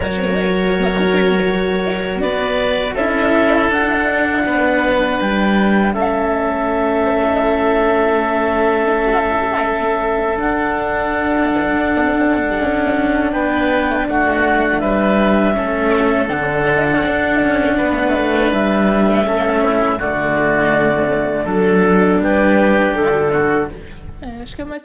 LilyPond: <<
  \new Staff \with { instrumentName = "clarinet" } { \time 4/4 \tempo 4 = 81 cis''2. d''4 | e''4 fis''2 g''4 | e''1~ | e''2 fis''2~ |
fis''2 g''4 fis''4 | e''2 fis''2~ | fis''4 e''2 d''4~ | d''4 a'4 b'4 a'4 | }
  \new Staff \with { instrumentName = "oboe" } { \time 4/4 ais'2. b'4 | a'2 b'2 | a'1~ | a'1~ |
a'2 b'4 fis'4 | b'4 a'2. | b'2 a'8 e'8 fis'4~ | fis'4 a'4 g'4. fis'8 | }
  \new Staff \with { instrumentName = "cello" } { \time 4/4 fis'1 | e'4 d'2. | cis'1~ | cis'2 d'2~ |
d'1~ | d'4 cis'4 d'2~ | d'2 cis'4 a4~ | a4 d'2. | }
  \new Staff \with { instrumentName = "cello" } { \time 4/4 fis2. b4 | cis'4 d'4 b4 g4 | a1~ | a2 d'2~ |
d'4 cis'4 b4 a4 | g4 a4 d4 d'8 cis'8 | b8 a8 g4 a4 d4~ | d4 fis4 g4 d4 | }
>>